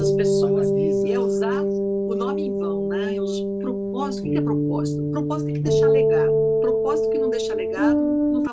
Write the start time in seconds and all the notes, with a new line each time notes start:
0.00 G3
4.23 D3
5.65 A3
7.77 D4